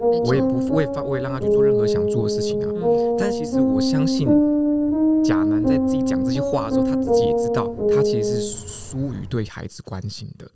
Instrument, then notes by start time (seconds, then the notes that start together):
tuba
0.00 A#3
0.36 C4
0.68 C#4
1.41 G#3
2.81 A#3
3.51 C4
4.25 D4
4.91 D#4
5.64 C4
6.34 C#4
6.70 C4
7.06 A#3
7.78 G#3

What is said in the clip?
我也不会放，我也让他去做任何想做的事情啊，嗯，但是其实我相信。甲男在自己讲这些话的时候，他自己也知道，他其实是疏于对孩子关心的。